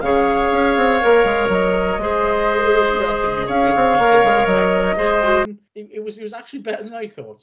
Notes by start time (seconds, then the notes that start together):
0.00 C#3 G#4 C#5 F5
0.51 C#4
0.76 C4
1.00 A#3 A#4
1.24 G#3
1.48 F#3 D#5
1.97 G#3 G#4 C5
3.46 C#4 C#5 F5
3.76 C4
3.98 A#3 A#4
4.24 G#3
4.45 F#3 D#5
4.96 G#3 G#4 C5
5.23 F#4